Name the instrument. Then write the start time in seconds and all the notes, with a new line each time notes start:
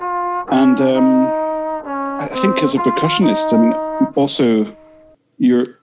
trombone
0.00 F4
0.51 C#4
0.93 D#4
1.84 C#4
2.30 C4
2.77 F4
3.22 D#4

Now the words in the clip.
and um, I think as a percussionist, I mean, also your